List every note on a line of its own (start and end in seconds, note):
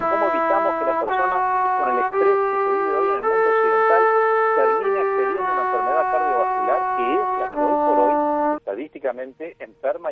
0.00 1.07 E4
1.08 2.12 F#4
2.12 3.19 G4
3.22 4.82 A4
4.82 5.36 G4
5.37 7.51 F#4
7.52 8.58 D4